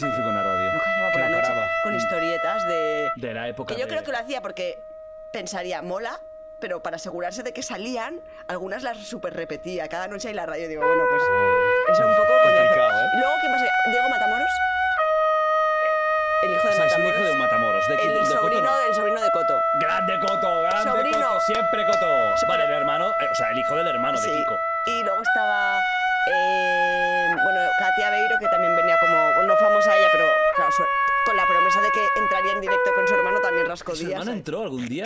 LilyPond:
\new Staff \with { instrumentName = "trumpet" } { \time 4/4 \tempo 4 = 57 e''2. dis''4~ | dis''1~ | dis''2~ dis''16 b'4 dis''8.~ | dis''16 fis''2 dis''4.~ dis''16~ |
dis''2~ dis''16 e''4.~ e''16~ | e''1 | fis''4 gis''4 fis''4 e''4 | dis''4 cis''2 b'4 | }